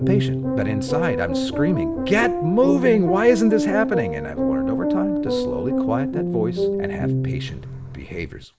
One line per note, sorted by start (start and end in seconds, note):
0.00 0.43 C3
0.43 0.87 C4
0.88 1.27 B3
1.27 1.49 C4
1.52 1.73 D4
1.73 1.95 E4
1.96 2.18 C4
2.19 2.61 F4
2.61 3.05 F3
3.06 3.27 F4
3.27 3.49 E4
3.49 3.69 D4
3.69 3.90 C4
3.90 4.34 A#3
4.36 4.80 C4
4.81 5.24 D4
5.25 5.69 B3
5.69 6.12 C4
6.12 6.55 F3
6.55 6.99 G3
6.99 7.43 C3